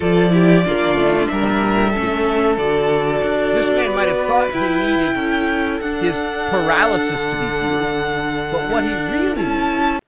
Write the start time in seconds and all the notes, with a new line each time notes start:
0.00 F3 F4 A4 D5
0.30 E4 G4
0.63 A#3 D4 F4
0.95 A3
1.27 G3 A#4 E5
1.91 C#4 A4
1.97 A3
2.57 D3 F#4 D5
3.23 D4
3.84 B3 B4
4.51 E4 G5
5.14 C#4 A4
5.80 D4 F#5
7.10 D3
8.72 D4
9.36 C#4 E4 A5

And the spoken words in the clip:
that you needed something very different? This man might have thought he needed his paralysis to be healed, but what he really needed